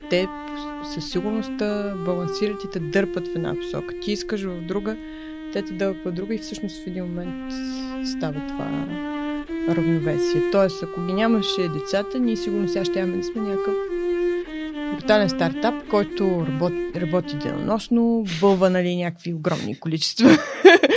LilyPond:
\new Staff \with { instrumentName = "viola" } { \time 4/4 \tempo 4 = 108 d'2 c'4 g'4~ | g'4 f'2. | dis'1~ | dis'4 c'2 cis'4 |
d'4 e'4 f'4 g'4~ | g'2 f'2 | g'4 f'4 dis'8 d'8 c'4 | d'8 dis'8 f'8 c'8 f'8 dis'8 d'4 | }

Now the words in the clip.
Те със сигурност балансират и те дърпат в една посока. Ти искаш в друга, те те дърпат в друга и всъщност в един момент става това равновесие. Тоест, ако ги нямаше децата, ние сигурно сега ще да сме някакъв брутален стартап, който работи, работи денонощно, бълва нали, някакви огромни количества